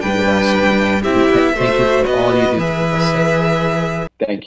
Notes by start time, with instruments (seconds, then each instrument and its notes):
0.00 cello G3, viola D4, violin B4 G5
1.01 cello C4, viola E4, violin G4 E5
1.30 cello B3
1.53 cello A3, viola F#4, violin C5
2.04 cello B3, violin B4 D#5
2.55 cello E3, viola G#4, violin E5